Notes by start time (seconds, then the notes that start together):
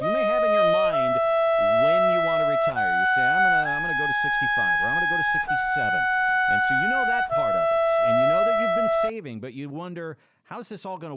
0.00 D#5
0.91 E5
2.74 F#5
3.64 G#5
5.46 F#5
7.29 E5